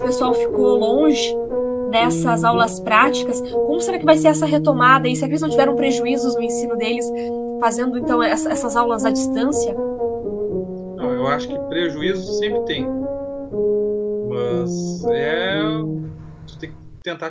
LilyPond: \new Staff \with { instrumentName = "tuba" } { \time 4/4 \tempo 4 = 120 b8 ais8 gis4 ais4 b4 | e4 fis4 b4 ais4 | dis2. ais4~ | ais1 |
dis'4 cis'4 c'4 ais8 b8 | ais8 gis8 fis4 b4 cis'4 | fis8 gis8 ais8 c'8 cis'4 gis4~ | gis4 f4 ais4 dis4 | }